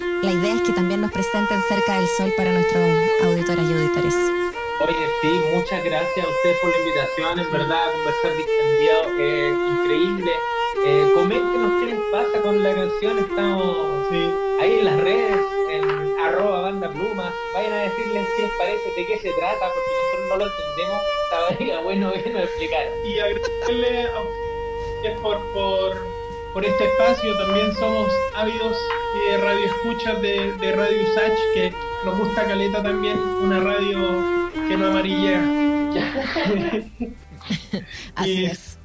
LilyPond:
\new Staff \with { instrumentName = "violin" } { \time 4/4 \tempo 4 = 53 f'4 ais'4 a'4 f'4 | ais'4 c''4. ais'4 a'8 | f'4 ais'8 g'8 f'8 gis'4 g'16 f'16 | g'2. ais'4~ |
ais'4 c''4 d''4 ais'4~ | ais'2.~ ais'8 c''8 | d''8 c''8 ais'2 a'4 | ais'4 fis'4 f'8 dis'8 d'4 | }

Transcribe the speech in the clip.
la idea es que también nos presenten cerca del sol para nuestros auditoras y auditores. Oye, sí, muchas gracias a ustedes por la invitación, en verdad, conversar distendido es increíble. Eh, coméntenos qué les pasa con la canción. Estamos ahí en las redes, en arroba banda plumas. Vayan a decirles qué les parece, de qué se trata, porque nosotros no lo entendemos. Estaría bueno que nos explicaran. Y agradecerle a ustedes por, por, este espacio. También somos ávidos eh, radio escuchas de, de Radio Sach, que nos gusta Caleta también, una radio que no amarillea. Así es.